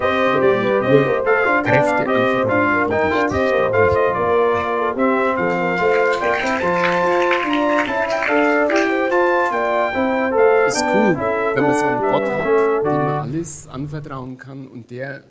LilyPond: <<
  \new Staff \with { instrumentName = "trumpet" } { \time 4/4 \tempo 4 = 145 dis''4 d''4 dis''4 f''4 | g''8 f''8 dis''4 f''4 g''4 | dis''4 f''8 dis''8 d''2 | e''4 f''2 g''4 |
a''2 ais''4 a''8 g''8 | f''4 g''4 a''4 g''4~ | g''4 f''4 g''4 e''4 | fis''4 e''2 d''4 | }
  \new Staff \with { instrumentName = "horn" } { \time 4/4 c''4. b'8 c''2 | d''4 c''4. ais'4. | c''2 ais'4. a'8 | g'4 a'8 ais'8 c''4 d''8 c''8~ |
c''2 d''4 e''4 | d''4. c''4. d''4 | c''2 b'4 a'4~ | a'4 b'4 a'2 | }
  \new Staff \with { instrumentName = "trombone" } { \time 4/4 g'2. a'8 f'8 | d'4 g'4 f'4 dis'8 f'8 | g'4 f'2. | c'2 f'4. e'8 |
f'2. e'4 | a'4 g'4 f'2 | e'4 a'4 d'4 e'4 | d'4. cis'16 b16 cis'4 fis'4 | }
  \new Staff \with { instrumentName = "tuba" } { \time 4/4 c'4 g4 c'8 ais8 a8 d'8 | b4 c'4 d'4 dis'8 d'8 | c'8 ais8 a4 ais2 | c'4 f4 a4 ais8 c'8 |
f4 f'4 d'4 cis'4 | d'4 e'4 f'4 ais4 | c'4 a4 b4 cis'4 | d'4 g4 a4 d4 | }
>>